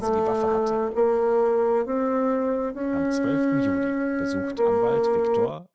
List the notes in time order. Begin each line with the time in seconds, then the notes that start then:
0.00 A3
0.95 A#3
1.85 C4
2.74 C#4
4.56 A#3